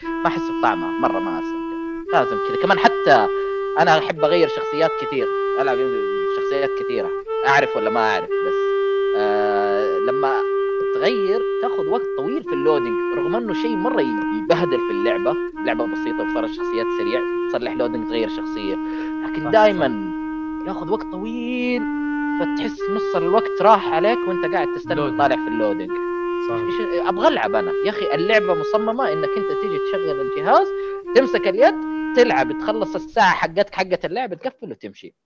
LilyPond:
\new Staff \with { instrumentName = "clarinet" } { \time 4/4 \tempo 4 = 58 e'2 g'2 | a'4 g'2 a'4 | g'1 | f'4 dis'4 f'4 dis'4 |
f'4 dis'2.~ | dis'4 d'4 g'4 f'4 | dis'4 f'4. g'8 gis'4 | g'2 f'8 dis'4. | }